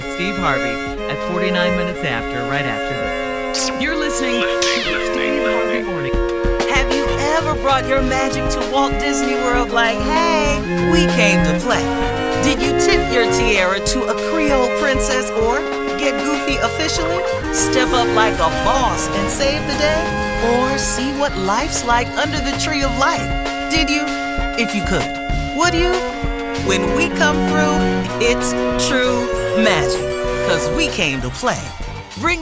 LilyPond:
<<
  \new Staff \with { instrumentName = "violin" } { \time 4/4 \tempo 4 = 62 f''4 dis''4 f''2 | cis''4 dis''4 cis''2 | dis''4 f''4 dis''4 gis''4 | fis''4 f''4 dis''2 |
f''2 g''2 | gis''2 f''2~ | f''1 | fis''4 dis''4 cis''4 d''4 | }
  \new Staff \with { instrumentName = "violin" } { \time 4/4 cis''4 c''4 cis''2 | f'4 c''4 ais'2 | gis'2. c''4 | ais'4 gis'8 ais'8 c''2 |
cis''4. c''8 ais'4 dis''8 cis''8 | c''2 cis''2~ | cis''2.~ cis''8 b'8 | ais'4 fis'4 cis''4 b'4 | }
  \new Staff \with { instrumentName = "viola" } { \time 4/4 gis'1 | ais'4 f'2. | dis'4 cis'4 c'4 f'8 dis'8 | cis'8 dis'8 f'8 fis'8 gis'2~ |
gis'2 g'8 f'8 dis'4~ | dis'4 gis'2.~ | gis'2. cis'4~ | cis'4 b4 fis'2 | }
  \new Staff \with { instrumentName = "cello" } { \time 4/4 cis'4 gis4 cis'4 c'4 | ais4 a4 ais2 | c'4 cis'4 gis4 f4 | ais8 c'8 cis'4 gis2 |
cis'4 ais4 dis'8 cis'8 c'8 ais8 | gis2 cis'2~ | cis'2~ cis'8 b8 ais8 gis8 | fis4 b4 ais4 b4 | }
>>